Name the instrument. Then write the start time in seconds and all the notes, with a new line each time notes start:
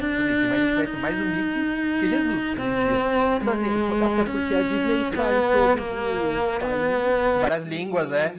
cello
0.00 D4
0.85 D#4
2.57 C4
3.41 G#3
4.26 C#4
5.15 B3
5.77 A#3
6.61 B3